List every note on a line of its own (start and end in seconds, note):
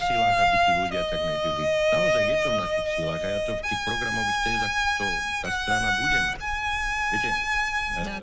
0.00 0.91 F5
0.91 3.63 D#5
3.63 5.44 G#5
5.44 6.35 F#5
6.40 8.20 G#5